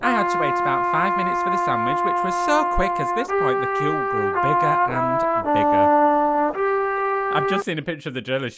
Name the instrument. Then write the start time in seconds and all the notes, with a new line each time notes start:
trombone
0.02 F4
3.28 G4
4.34 F4
4.92 E4
5.44 D4
6.54 G4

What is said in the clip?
I had to wait about five minutes for the sandwich, which was so quick as this point the queue grew bigger and bigger. I've just seen a picture of the journalist.